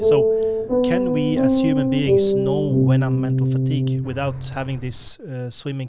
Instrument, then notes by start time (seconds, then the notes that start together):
tuba
0.00 A3
0.69 B3
1.36 C4
2.06 G3
2.70 C3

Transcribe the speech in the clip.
So can we as human beings know when I'm mental fatigue without having this uh, swimming